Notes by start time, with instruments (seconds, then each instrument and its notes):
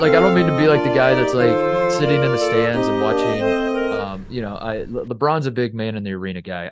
0.00 tuba A3, saxophone C4, clarinet A4, violin F5
0.35 tuba F3, violin D#5
0.68 tuba A#3, saxophone D4, clarinet F4, violin D5
1.02 saxophone D#4, clarinet G4
1.33 tuba D#3, saxophone F4, violin C5
1.39 clarinet A4
1.69 tuba F3
2.01 tuba A#3, clarinet A#4, violin D5
2.38 clarinet A4
2.70 tuba C4, saxophone D#4, clarinet G4, violin D#5
3.05 tuba A#3, saxophone D4
3.36 tuba A3, saxophone C4, clarinet C5
3.72 clarinet A#4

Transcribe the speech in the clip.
Like I don't mean to be like the guy that's like sitting in the stands and watching. Um, you know, I LeBron's a big man in the arena guy.